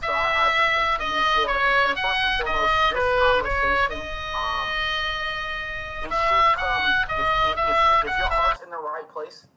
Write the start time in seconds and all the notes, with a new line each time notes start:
0.02 E5
0.99 D#5
1.47 C#5
1.95 F#5
2.45 D#5
2.94 B4
3.44 C#5
3.89 D#5
6.10 E5
6.57 F#5
7.08 D#5
7.55 E5
8.06 F#5
8.30 E5